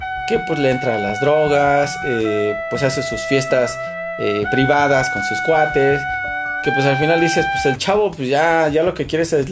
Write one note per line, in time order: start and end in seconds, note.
0.00 2.22 F#5
2.23 4.43 E5
4.43 6.64 F#5
6.64 7.75 G5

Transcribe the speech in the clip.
que pues le entra a las drogas, eh, pues hace sus fiestas privadas con sus cuates, que pues al final dices, pues el chavo pues ya, ya lo que quiere es